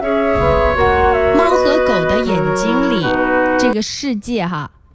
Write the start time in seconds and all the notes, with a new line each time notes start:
0.00 C#4 G#4 C#5 E5
0.38 B3
0.73 A#3 F#4 F#5
1.13 E5
1.47 B3 B4 D#5
2.24 F#3 A#4 C#5
2.62 E4
3.00 B2 D#4 F#4 B4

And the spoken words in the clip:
猫和狗的眼睛里，这个世界哈，